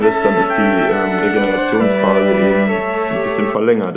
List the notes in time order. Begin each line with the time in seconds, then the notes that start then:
0.00 C#4 A4 E5 A5
0.49 G5
0.91 D4 F#5
1.35 B4 D5
1.57 C5
1.79 G3 B4 E5
2.67 A3 A4 C#5
3.13 G4